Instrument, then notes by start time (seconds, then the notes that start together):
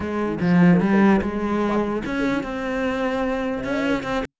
cello
0.00 G#3
0.40 F3
0.80 G3
1.21 G#3
2.05 C#4
2.43 C4
3.64 C#4
4.03 C4